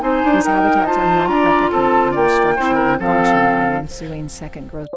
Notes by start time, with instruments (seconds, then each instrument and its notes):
0.00 bassoon C4, clarinet D#4, oboe C5, flute G#5
0.23 bassoon D4
0.44 bassoon D#4, oboe A#4, flute G5
0.85 clarinet F4, oboe C5, flute A5
1.27 bassoon D4, oboe D5, flute A#5
1.70 bassoon C4, oboe A4, flute A5
2.11 bassoon A#3, oboe D5, flute G5
2.55 bassoon C4, clarinet E4, oboe C5
2.74 oboe A#4
2.98 bassoon F3, clarinet C4, oboe A4, flute F5